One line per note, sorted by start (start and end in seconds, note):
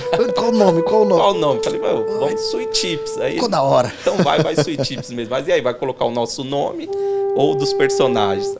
0.00 1.29 B4
1.30 3.42 A4
3.42 6.85 B4
6.85 8.57 G4